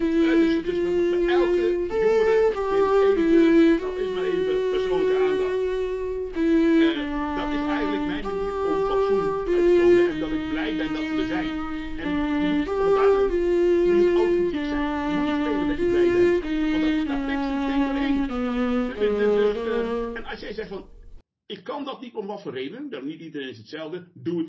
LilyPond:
\new Staff \with { instrumentName = "viola" } { \time 4/4 \tempo 4 = 95 e'4 f'2 a'4 | g'4 e'4 fis'2~ | fis'2 e'4 d'4~ | d'4 g'2 f'4 |
dis'2. d'4 | g'4 f'2 d'4~ | d'4 f'4 dis'4 cis'4~ | cis'4 b4 gis4 ais4 | }